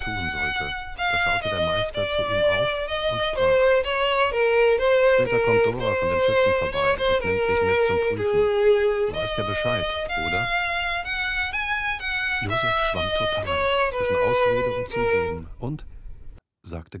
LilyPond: \new Staff \with { instrumentName = "violin" } { \time 4/4 \tempo 4 = 125 fis''2 f''4 dis''4 | d''2 dis''4 c''4 | cis''4 ais'4 c''4 ais'4 | c''2 cis''8 c''8 ais'4~ |
ais'4 gis'2 dis''4~ | dis''4 f''2 fis''4 | gis''4 fis''4 e''4 dis''4 | cis''4 b'2 ais'4 | }